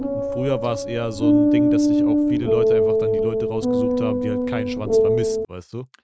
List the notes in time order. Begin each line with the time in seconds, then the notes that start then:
0.00 C#4
1.19 D4
2.44 A3
3.62 B3
4.87 A3